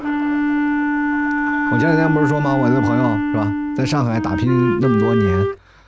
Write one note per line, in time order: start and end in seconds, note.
0.00 4.07 D4
4.10 4.45 D#4
4.45 4.80 F4
4.80 5.54 G4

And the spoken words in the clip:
我前两天不是说吗？我的朋友是吧，在上海打拼那么多年，